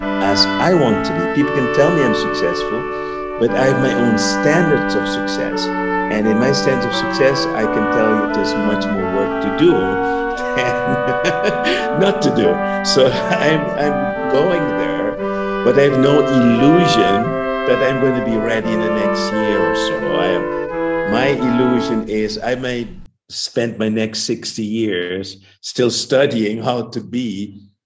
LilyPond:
<<
  \new Staff \with { instrumentName = "flute" } { \time 4/4 \tempo 4 = 87 e''2 d''2~ | d''4 b'2. | a'4 b'4 cis''4 d''4 | e''2 fis''4 d''4~ |
d''1~ | d''2. e''4 | f''4 e''2 d''4 | c''4 b'2 a'4 | }
  \new Staff \with { instrumentName = "oboe" } { \time 4/4 b'4 a'2.~ | a'4 g'2. | a'4 g'2 fis'4 | b'4 a'8 g'8 fis'2~ |
fis'2 g'4 a'4 | g'2 b'4 c''4 | d''4 c''4. b'8 a'4~ | a'2 gis'4 e'4 | }
  \new Staff \with { instrumentName = "clarinet" } { \time 4/4 d'4 cis'4 fis'2~ | fis'4 d'2.~ | d'2 e'4 d'4~ | d'4 cis'2 b4~ |
b2. a4 | b8 c'8 d'4 g'2~ | g'2. f'4 | e'4 f'4 e'8 d'8 cis'4 | }
  \new Staff \with { instrumentName = "bassoon" } { \time 4/4 g4 a4 d2~ | d4 g2. | fis4 g4 fis8 e8 b4 | a8 g8 a4 ais4 b4~ |
b4 a4 g4 fis4 | g8 a8 b4 g4 c'4 | b4 c'4 c4 f8 g8 | a4 d4 e4 a,4 | }
>>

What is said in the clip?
as I want to be. People can tell me I'm successful, but I have my own standards of success. And in my sense of success, I can tell you there's much more work to do than not to do. So I'm, I'm going there, but I have no illusion that I'm going to be ready in the next year or so. I am my illusion is I may spend my next 60 years still studying how to be